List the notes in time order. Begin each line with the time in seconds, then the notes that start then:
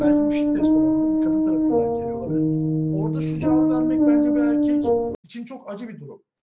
0.00 D4
0.58 D#4
1.70 A#3
2.26 D#3
3.42 D#4
3.98 D4
4.84 A#3